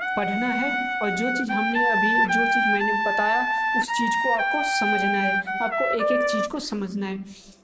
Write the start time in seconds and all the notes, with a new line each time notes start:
0.00 F#5
1.48 G5
1.74 A5
2.28 G5
2.79 A5
3.87 A#5
4.38 G5
5.45 F#5
5.71 E5
5.99 D5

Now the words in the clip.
पढ़ना है और जो चीज़ हमने अभी, जो चीज़ मैंने बताया, उस चीज़ को आपको समझना है। आपको एक एक चीज़ को समझना है।